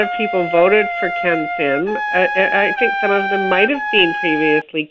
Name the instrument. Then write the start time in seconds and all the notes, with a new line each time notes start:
trumpet
0.00 F5
1.85 G#5
2.77 G5
3.73 G#5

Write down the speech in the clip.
of people voted for Ken Sim, uh, I think some of them might have been previously